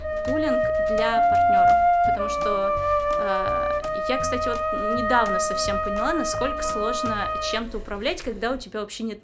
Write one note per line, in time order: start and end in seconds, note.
0.00 1.08 D#5
1.08 2.17 F5
2.17 3.80 D5
3.80 7.62 D#5